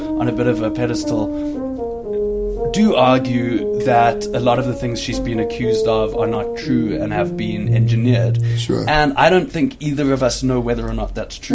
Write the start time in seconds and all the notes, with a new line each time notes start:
0.00 D#4
1.02 D4
1.54 C4
1.78 A#3
2.03 G#3
2.56 A#3
3.06 C4
3.56 G#3
4.53 C#4
5.12 C4
5.35 A#3
5.61 A3
6.12 A#3
6.62 D#3
7.14 F3
7.64 A#2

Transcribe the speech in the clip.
on a bit of a pedestal do argue that a lot of the things she's been accused of are not true and have been engineered. Sure. And I don't think either of us know whether or not that's true.